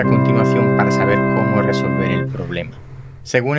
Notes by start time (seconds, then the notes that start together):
0.00 C3 G3 E4 C5